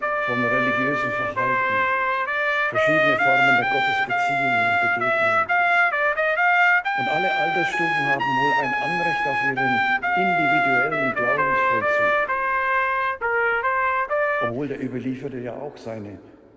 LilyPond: \new Staff \with { instrumentName = "trumpet" } { \time 4/4 \tempo 4 = 132 d''2. c''4~ | c''4 d''4 dis''4 f''4 | g''4 f''2 e''4 | f''4 d''8 dis''8 f''4 g''4~ |
g''4 gis''4 ais''4 gis''4~ | gis''4 g''4 f''2 | e''8 d''8 c''4 d''4 c''4~ | c''4 ais'4 c''4 d''4 | }